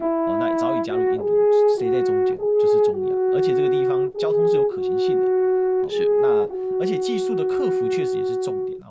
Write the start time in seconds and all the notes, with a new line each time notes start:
0.00 E4
0.88 F#4
1.19 G#4
1.77 F#4
2.38 G#4
2.93 F#4
4.14 G#4
4.71 F#4
5.89 G#4
6.49 F#4